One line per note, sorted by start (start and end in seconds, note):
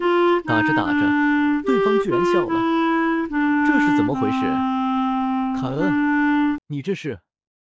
0.00 0.41 F4
0.44 0.83 D#4
0.83 1.63 D4
1.63 2.04 G4
2.08 2.45 F4
2.45 3.28 E4
3.29 4.10 D4
4.10 5.75 C4
5.76 6.58 D4